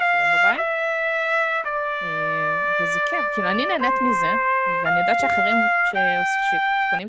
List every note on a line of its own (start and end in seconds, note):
0.00 0.54 F5
0.56 1.64 E5
1.64 3.78 D5
3.79 4.85 C5
4.85 5.92 F5
5.94 6.99 G5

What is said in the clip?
אחרים בבית. אה, וזה כיף, כאילו, אני נהנית מזה, ואני יודעת שאחרים ש... שקונים